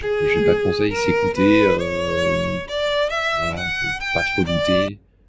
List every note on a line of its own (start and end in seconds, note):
0.01 0.89 G#4
0.89 1.34 A#4
1.34 1.78 B4
1.78 2.67 C#5
2.68 3.09 D5
3.09 3.54 E5
3.56 4.00 F#5
4.00 4.44 G5
4.46 4.88 D5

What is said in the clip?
j'ai pas de conseils. S'écouter, euh, voilà, pas trop douter.